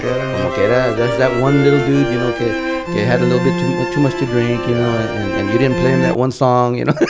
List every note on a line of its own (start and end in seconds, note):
0.00 0.94 C4
0.00 1.42 G4
0.00 0.94 C5
0.00 0.48 D#5
0.50 0.96 E5
0.94 1.43 C#4
0.94 1.41 A#4
0.94 1.20 D5
1.22 1.44 E5
1.42 1.67 D4
1.42 2.36 F4
1.42 1.91 A4
1.42 1.92 F5
1.68 1.91 A3
1.92 2.38 A#3
1.92 2.39 D5
1.92 2.85 G5
2.36 2.85 C4
2.36 2.83 E4
2.36 4.25 C5
2.85 3.80 F3
2.85 5.19 F4
2.85 4.74 A5
3.80 4.04 F4
4.04 4.28 E4
4.25 4.51 D4
4.25 5.20 D5
4.51 4.73 C4
4.73 5.20 A#3
4.73 5.69 G5
5.19 5.67 C4
5.19 5.66 E4
5.19 6.15 C5
5.69 6.15 F3
5.69 5.94 F4
5.69 6.15 A5
5.94 6.15 E4